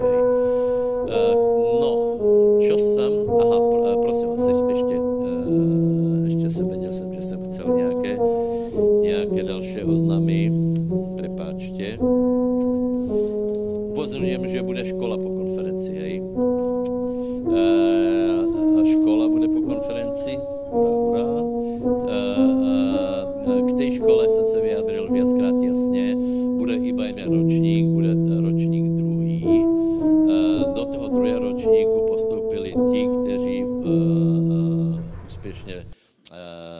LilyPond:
\new Staff \with { instrumentName = "tuba" } { \time 4/4 \tempo 4 = 55 b4 ais4 gis4 ais4 | b4 e4 fis4 b8 ais8 | gis8 fis8 e4 fis4 b4 | gis4 fis2 b4 |
e'4 dis'4 cis'4 ais4 | b8 c'8 cis'8 b8 a4 b4~ | b4 e2 e'8 dis'8 | cis'8 b8 a4 b4 e4 | }